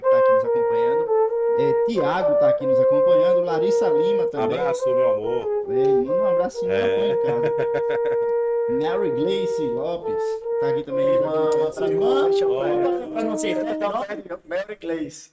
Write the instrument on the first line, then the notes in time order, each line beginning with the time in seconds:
horn
0.02 C5
0.44 A#4
1.07 A4
1.28 A#4
1.94 C5
2.20 D5
2.60 C5
3.46 A#4
4.34 A4
4.57 B4
4.78 C5
5.23 A#4
5.42 G#4
5.64 G4
6.06 C5
6.54 A#4
10.01 A4
10.41 A#4
10.88 C5
11.29 A#4
11.76 G4
12.59 F4
13.03 D#4